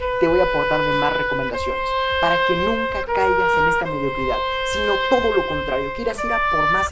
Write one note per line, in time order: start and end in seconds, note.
0.00 1.52 B4
1.52 3.06 C5
3.07 3.84 A#4
3.84 6.14 C5
6.17 6.90 D5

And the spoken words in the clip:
te voy a aportar de más recomendaciones, para que nunca caigas en esta mediocridad, sino todo lo contrario, quieras ir a por más